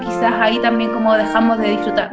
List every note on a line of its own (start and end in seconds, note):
0.00 0.52 F3
0.00 1.03 F4
0.00 0.50 A4
0.00 0.54 F5
0.52 1.02 A#3
0.52 2.03 A#4
0.52 1.04 D5
1.03 1.53 D#4
1.03 1.54 D#4
1.03 1.54 G5
1.54 2.03 D4
1.54 2.03 F4
1.54 2.03 F5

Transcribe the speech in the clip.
quizás ahí también como dejamos de disfrutar.